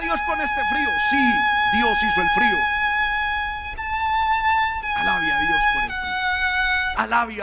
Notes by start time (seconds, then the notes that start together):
0.00 G#5
3.76 A5
4.82 G#5
5.88 F#5